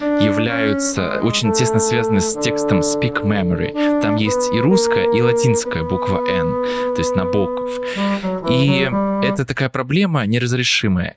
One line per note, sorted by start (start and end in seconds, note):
0.00 0.47 D4
0.47 0.94 C#4
0.95 1.42 G#3
1.42 2.33 A3
2.33 3.73 D3
3.73 4.20 D4
4.24 4.69 B3
4.69 5.62 A#3
5.62 7.95 B3
7.95 8.18 G3
8.22 8.41 F#3
8.41 8.65 E3
8.66 8.90 F#3
8.90 9.37 G3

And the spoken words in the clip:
являются очень тесно связаны с текстом Speak Memory, там есть и русская, и латинская буква N, то есть Набоков. И это такая проблема неразрешимая.